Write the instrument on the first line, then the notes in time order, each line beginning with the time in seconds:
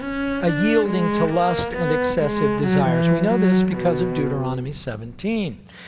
cello
0.00 C#4
0.44 D4
0.85 G#3
1.29 A#3
1.73 B3
2.19 G#3
2.62 F#3
2.83 E3
3.28 F#3
3.73 B2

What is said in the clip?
a yielding to lust and excessive desires. We know this because of Deuteronomy 17.